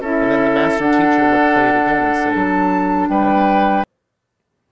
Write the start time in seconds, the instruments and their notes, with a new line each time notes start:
0.00 bassoon C#4, clarinet E4, oboe A4, flute E5
0.78 bassoon D4, clarinet D4, flute F#5
2.30 bassoon F#3, flute A5
3.08 bassoon G3, oboe B4, flute G5